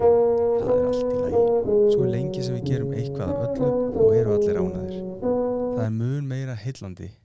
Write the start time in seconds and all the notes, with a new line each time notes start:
0.00 A#3
0.66 B3
1.32 A#3
1.65 G#3
1.97 F#3
2.62 C#3
3.25 C#4
3.59 B3
3.94 A3
4.24 G#3
4.56 F#3
5.22 B3